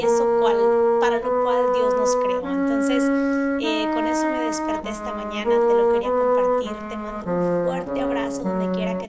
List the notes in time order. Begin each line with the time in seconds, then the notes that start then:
0.00 A#3
1.21 B3
2.42 C#4
3.62 D#4
4.83 G#3
5.43 A#3
6.02 B3
6.64 G#3
7.24 F3
7.84 C#3
8.43 F#3